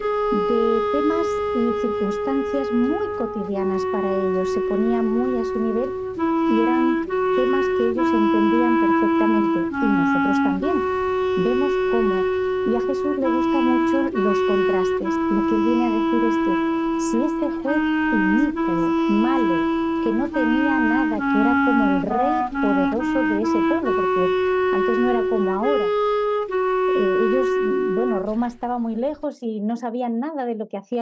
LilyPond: \new Staff \with { instrumentName = "clarinet" } { \time 4/4 \tempo 4 = 68 gis'1 | fis'2. e'4 | fis'4 e'2 cis'4 | fis'2. e'4 |
fis'4 e'2. | dis'4 e'2 dis'4 | cis'4 b8 cis'8 dis'8 e'8 fis'4~ | fis'4 gis'4 fis'2 | }